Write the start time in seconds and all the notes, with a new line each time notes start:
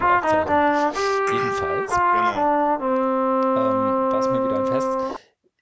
0.00 F4
0.22 D#4
0.46 D4
0.95 G4
1.90 F4
2.34 D4
2.79 C4